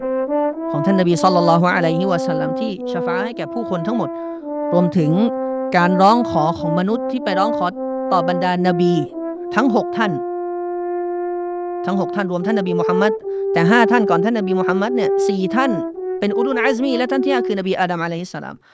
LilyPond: \new Staff \with { instrumentName = "horn" } { \time 4/4 \tempo 4 = 109 c'8 d'8 e'4 d'4 c'4~ | c'4 b4 e'2 | d'4 c'4. d'8 e'4 | d'8 c'8 d'4 c'4. f'8~ |
f'8 e'8 f'2.~ | f'2~ f'8 g'8 a'4 | g'2 fis'4 g'4 | e'4 fis'8 g'8 a'8 e'8 fis'4 | }